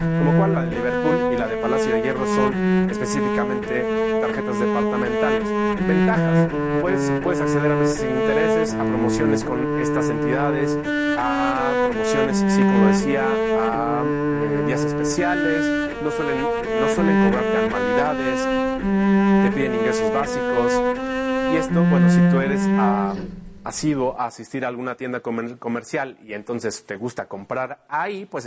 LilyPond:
\new Staff \with { instrumentName = "cello" } { \time 4/4 \tempo 4 = 83 e4 b4 a4 gis8 fis8 | gis4 a4 gis4 a8 gis8 | fis8 e8 d8 cis8 d4 a4 | a,4 d2 d'8 cis'8 |
b8 a8 g4 a4 d4~ | d4 d'4 ais4 a8 g8 | a8 b8 c'4 g4 a4 | b4 c'4 f4 g4 | }